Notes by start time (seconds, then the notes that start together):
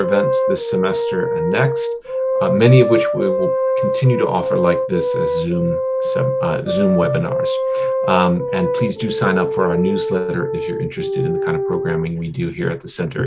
0.00 C5
0.57 A#4
2.04 C5
2.62 D5
3.17 C5
4.03 B4
4.35 C5
4.89 B4
5.50 C5
6.65 D5
7.22 C5
8.35 B4
8.95 A4
10.96 G4